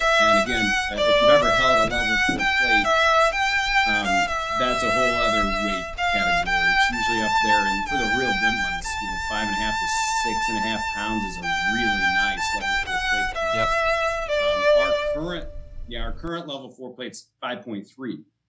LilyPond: \new Staff \with { instrumentName = "violin" } { \time 4/4 \tempo 4 = 126 e''4 fis''4 d''4 e''4 | fis''4 g''4 e''4 g''4~ | g''8 f''8 e''2.~ | e''8 f''4 g''4 a''4.~ |
a''8 g''2 a''4.~ | a''1 | g''2 a''8 g''8 fis''4 | e''2 d''2 | }